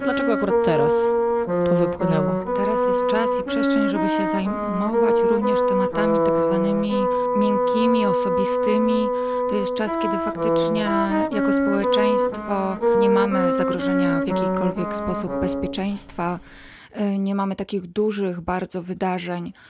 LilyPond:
\new Staff \with { instrumentName = "bassoon" } { \time 4/4 \tempo 4 = 122 cis'4 ais2 f4 | fis4 b2 cis'4 | dis'4 gis4 ais4 b4 | e2 b2~ |
b1 | e'4 e4 e'8 dis'8 cis'4 | b4 gis4 ais4 c'4 | cis'4 fis4 gis4 cis4 | }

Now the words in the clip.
Dlaczego akurat teraz to wypłynęło? Teraz jest czas i przestrzeń, żeby się zajmować również tematami tak zwanymi miękkimi, osobistymi. To jest czas, kiedy faktycznie jako społeczeństwo nie mamy zagrożenia w jakikolwiek sposób bezpieczeństwa, y, nie mamy takich dużych bardzo wydarzeń,